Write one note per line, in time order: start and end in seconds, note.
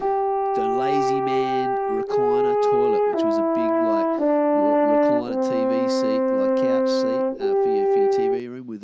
0.00 2.08 G4
2.08 3.13 G#4
3.13 4.18 E4
4.18 5.23 D4
5.26 7.37 C4
7.39 8.40 G4